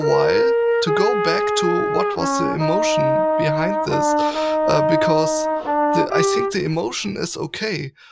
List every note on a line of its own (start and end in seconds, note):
0.00 0.85 A#4
0.85 2.16 G#4
2.16 2.58 C#4
2.58 3.89 D#4
3.90 4.33 D4
4.33 5.64 D#4
5.65 6.09 D4
6.09 6.53 G4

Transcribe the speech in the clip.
while to go back to what was the emotion behind this, uh, because the I think the emotion is okay,